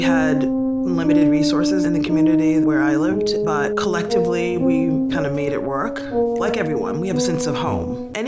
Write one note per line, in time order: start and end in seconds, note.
0.00 1.02 C4
1.03 2.05 D4
2.08 3.10 D#4
3.11 4.08 G#3
4.08 4.59 A#3
4.59 5.10 C4
5.11 6.11 C#4
6.11 7.11 A#3
7.11 8.13 B3